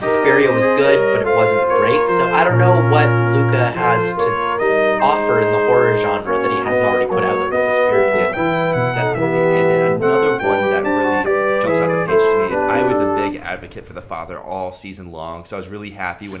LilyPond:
<<
  \new Staff \with { instrumentName = "trumpet" } { \time 4/4 \tempo 4 = 144 dis''2. f''4 | cis''4 c''4 ais'2~ | ais'4 c''4 cis''4 dis''4 | c''2. cis''4 |
dis''4 cis''4 dis''4 e''4 | g''4 fis''4 e''2 | fis''4 g''4 a''4 d''4 | e''8 d''8 c''4 b'4 a'4 | }
  \new Staff \with { instrumentName = "horn" } { \time 4/4 ais'4 c''4 cis''4 c''4~ | c''8 ais'4 a'8 f'2~ | f'4 a'4 ais'2 | gis'2. fis'4~ |
fis'2. g'8 a'8 | b'4. a'8 g'2 | a'4 b'4 c''4 b'4~ | b'4 a'4 g'2 | }
  \new Staff \with { instrumentName = "trombone" } { \time 4/4 g'4. gis'8 ais'4 f'4~ | f'4.~ f'16 dis'16 cis'2~ | cis'4 f'2 dis'4~ | dis'2. cis'4 |
b4 fis4 b2 | e'4. dis'8 b2 | c'4 d'8 g'4 fis'8 g'4 | gis'4 e'4 d'2 | }
  \new Staff \with { instrumentName = "tuba" } { \time 4/4 dis'8 d'8 c'4 g4 a4 | ais4 f4 ais,2~ | ais,4 f4 ais4 g4 | gis2. ais4 |
b4 ais4 b4 g8 fis8 | e4 b,4 e2 | a4 g4 d'4 g4 | e4 a4 b8 c'8 d'4 | }
>>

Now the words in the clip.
Suspiria was good, but it wasn't great. So I don't know what Luca has to offer in the horror genre that he hasn't already put out there with Suspiria. Yeah definitely. And then another one that really jumps out the page to me is I was a big advocate for the father all season long, so I was really happy when